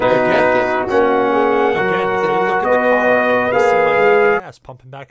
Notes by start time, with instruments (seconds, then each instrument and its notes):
0.00 tuba B3, trombone D#4, horn F#4, trumpet B4
0.87 tuba A#3, trombone C#4, trumpet F#5
1.31 horn G#4
1.75 tuba F#3, trombone F#4, horn A#4
2.62 tuba B3, horn B4, trumpet D#5
3.51 tuba A#3, trombone G#4, trumpet F5
3.96 tuba G#3